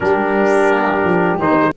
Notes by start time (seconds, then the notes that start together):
0.00 G3 D4 G4 A#4
1.03 F3
1.38 D#3 D#4 C5